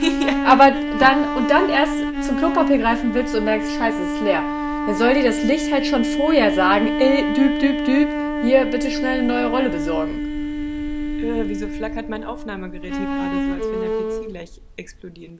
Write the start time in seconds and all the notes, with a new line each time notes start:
0.00 C#4
0.72 D4
2.13 C#4
2.89 D4
12.88 C#4
13.58 A3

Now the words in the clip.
ja. Aber dann, und dann erst zum Klopapier greifen willst und merkst, scheiße, es ist leer. Dann soll dir das Licht halt schon vorher sagen, ey, düb, düb, düb, hier bitte schnell eine neue Rolle besorgen. Äh, wieso flackert mein Aufnahmegerät hier gerade so, als wenn der PC gleich explodieren